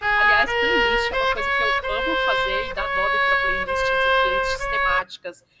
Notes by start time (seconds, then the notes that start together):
0.01 G#4
0.46 A#4
1.12 C5
1.36 C#5
1.82 C5
2.76 C#5
3.66 C5
4.59 C#5